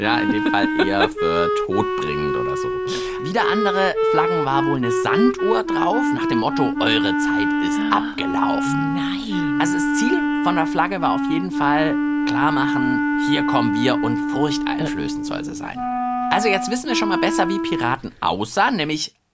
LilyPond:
\new Staff \with { instrumentName = "clarinet" } { \time 4/4 \tempo 4 = 107 dis'2 gis'4 fis'4~ | fis'2 gis'4 a'4 | e'8 fis'8 g'8 fis'8 e'8 d'8 e'8 cis'8 | d'2~ d'8 cis'4.~ |
cis'8 d'2. cis'8~ | cis'8 d'2.~ d'8~ | d'1 | b2 e'2 | }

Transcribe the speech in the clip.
Ja, in dem Fall eher für todbringend oder so. Wieder andere Flaggen war wohl eine Sanduhr drauf, nach dem Motto, eure Zeit ist abgelaufen. Nein. Also das Ziel von der Flagge war auf jeden Fall klar machen, hier kommen wir und furchteinflößend soll sie sein. Also jetzt wissen wir schon mal besser, wie Piraten aussahen, nämlich